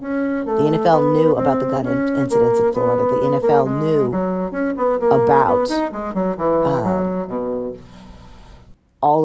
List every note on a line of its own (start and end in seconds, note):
0.00 0.45 C#4
0.45 0.89 A3
0.89 1.35 B3
1.36 1.81 C4
1.82 2.28 C#4
2.29 2.73 A#3
2.73 3.41 B3
3.41 3.63 A#3
3.63 4.09 G#3
4.11 4.51 F#3
4.51 4.74 C#4
4.76 4.99 B3
4.99 5.45 A#3
5.45 5.67 B3
5.68 5.91 D#4
5.92 6.14 G#3
6.14 6.37 F#3
6.37 6.82 E3
6.83 7.27 F#3
7.27 7.72 B2